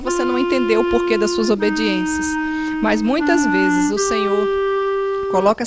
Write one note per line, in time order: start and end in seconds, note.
0.04 1.56 F4
1.56 3.14 D#4
3.17 3.93 D4
3.93 5.51 G4